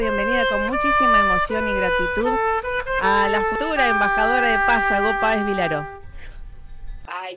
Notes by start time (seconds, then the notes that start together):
0.00 C5
0.71 D5
1.49 B4
2.24 A4
2.63 B4
2.86 C5
3.02 A4
3.75 G4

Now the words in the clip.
bienvenida con muchísima emoción y gratitud a la futura embajadora de paz, Agó Páez Vilaró. Ay,